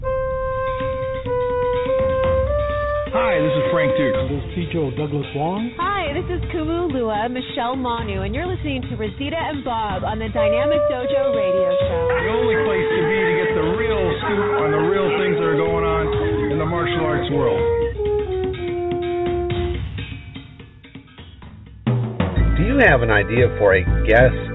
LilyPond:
\new Staff \with { instrumentName = "horn" } { \time 4/4 \tempo 4 = 97 c''2 b'4 c''4 | d''4 c''2 a'4~ | a'1~ | a'1~ |
a'8. d''4 cis''4. b'8 a'16~ | a'2. gis'4~ | gis'2. f'4 | ais'4 gis'8 fis'8 f'2 | }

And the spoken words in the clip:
Hi, this is Frank Dukes. This is Pijo Douglas Wong. Hi, this is Kumu Lua, Michelle Manu, and you're listening to Rosita and Bob on the Dynamic Dojo Radio Show. The only place to be to get the real scoop on the real things that are going on in the martial arts world. Do you have an idea for a guest